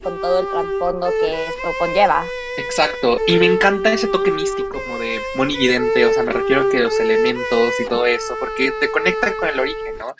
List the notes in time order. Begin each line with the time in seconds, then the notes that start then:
0.03 G4
1.05 A4
1.32 B4
1.57 C5
2.11 B4
3.17 A4
3.68 G4
4.73 C5
5.53 B4
5.76 A4
6.31 G4
6.85 A4
7.35 B4
7.90 A4